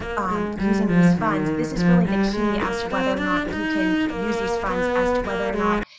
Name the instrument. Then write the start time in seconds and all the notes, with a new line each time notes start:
cello
0.00 A#3
0.28 G#3
0.59 G3
0.88 F3
1.17 D#3
1.76 F3
2.07 G3
2.32 G#3
2.62 A#3
2.90 C4
3.17 D4
3.51 D#4
4.09 A#3
4.66 B3
5.25 A#3
5.53 G#3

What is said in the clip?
um, using these funds, this is really the key as to whether or not you can use these funds, as to whether or not,